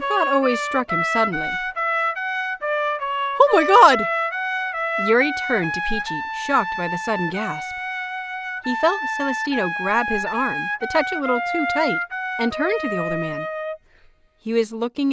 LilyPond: \new Staff \with { instrumentName = "trumpet" } { \time 4/4 \tempo 4 = 139 cis''4 d''4 e''4 fis''4 | e''4 fis''4 d''4 cis''4 | d''4 e''4 fis''4 e''4 | fis''4 gis''4 a''2~ |
a''4 fis''2. | a''2 gis''4.~ gis''16 a''16 | gis''4 fis''4 f''2 | fis''4 dis''2. | }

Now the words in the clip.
thought always struck him suddenly. Oh my god! Yuri turned to Phichit, shocked by the sudden gasp. He felt Celestino grab his arm, the touch a little too tight, and turn to the older man. He was looking